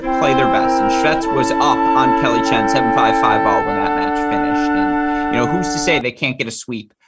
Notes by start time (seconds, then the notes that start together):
0.00 C4 E4 C5 G5
0.62 A#4
1.21 C#4 A4 A5
2.44 G5
3.61 D4 F#5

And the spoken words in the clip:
play their best and Shvets was up on Kelly Chen 755 all when that match finished. And, you know, who's to say they can't get a sweep